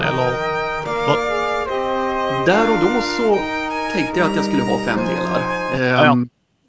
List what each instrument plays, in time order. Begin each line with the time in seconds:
0.00 double bass D#3, saxophone A#4, flute D#5, violin G5
0.84 double bass A#3, flute D5, violin F5
1.28 saxophone G#4
1.65 double bass C4, saxophone G4, flute C5, violin D#5
2.48 double bass D4, saxophone F4, flute A#4, violin F5
3.30 double bass D#4, saxophone D#4, violin G5
3.70 violin G#5
4.14 double bass G3, violin A#5
4.94 double bass F3, flute C5, violin G#5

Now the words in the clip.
eller? Vad? Där och då så tänkte jag att jag skulle ha fem delar. Ja, ja.